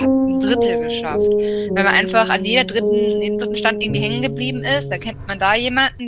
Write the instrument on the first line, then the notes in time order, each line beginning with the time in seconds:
tuba
0.00 C4
0.54 A#3
1.11 G#3
1.67 F#3
2.77 G#3
3.88 C#3